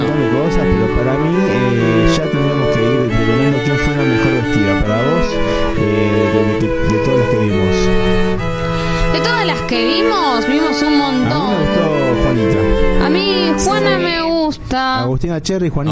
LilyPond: <<
  \new Staff \with { instrumentName = "violin" } { \time 4/4 \tempo 4 = 136 a'2. b'4 | cis''4 d''2 e''4 | fis''4 g''4 fis''4 e''4 | d''4 cis''2 b'4~ |
b'4 dis''2 e''4~ | e''2 cis''4 fis''4~ | fis''2 d''4 e''8 d''8 | c''2 b'4 c''4 | }
  \new Staff \with { instrumentName = "violin" } { \time 4/4 e'4 fis'2 g'4~ | g'4 fis'2 a'4~ | a'2. b'4~ | b'4 a'2 b'4~ |
b'4 a'2 b'4~ | b'2 a'2~ | a'2 b'2 | a'2 g'2 | }
  \new Staff \with { instrumentName = "viola" } { \time 4/4 cis'2 d'2 | e'4 a2 cis'4 | d'4 e'4 d'4 b4 | e'1~ |
e'4 fis'2 gis'4~ | gis'2 e'4 d'4~ | d'2. e'4~ | e'4 d'2 c'4 | }
  \new Staff \with { instrumentName = "cello" } { \time 4/4 a4 fis4 d4 g4 | e4 d2 a4 | d'4 cis'4 d'4 gis4~ | gis4 a2 gis4~ |
gis4 fis2 e4~ | e2 a4 d'4~ | d'4 d4 g4 gis4 | a8 g8 fis4 g4 e4 | }
>>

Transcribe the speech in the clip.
montón de cosas, pero para mí eh, ya tendríamos que ir develando quién fue la mejor vestida. Para vos, eh, de, que- de, que- de todas las que vimos. De todas las que vimos, vimos un montón. A mí me gustó Juanita. A mí Juana Sí. me gusta. Agustina Cherry Juanita.